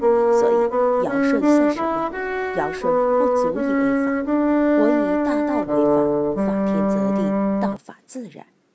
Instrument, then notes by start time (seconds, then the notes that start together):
bassoon
0.00 A#3
0.69 B3
1.06 C#4
1.40 D4
1.76 E4
2.11 F#4
2.81 B3
3.54 C#4
4.24 D4
5.66 D3
6.35 G3